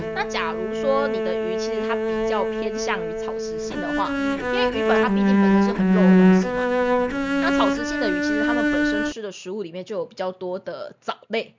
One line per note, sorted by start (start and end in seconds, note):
0.00 3.71 A3
3.74 4.05 D4
4.05 4.39 C#4
4.40 4.73 B3
4.73 5.07 A3
5.07 5.74 G3
5.77 6.42 F#3
6.42 7.09 B3
7.11 7.77 C#4
7.77 9.11 D4